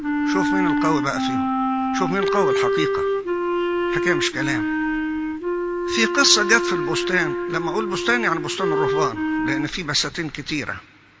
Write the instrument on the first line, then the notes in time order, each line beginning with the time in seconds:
clarinet
0.00 D4
1.11 C4
2.16 G4
3.23 F4
4.32 D#4
5.39 F4
8.58 G4
9.12 D#4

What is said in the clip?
شوف مين القوي بقى فيهم. شوف مين القوي الحقيقة. الحكاية مش كلام. في قصة جت في البستان. لما أقول بستان يعني بستان الرهبان لأن في بساتين كتيرة.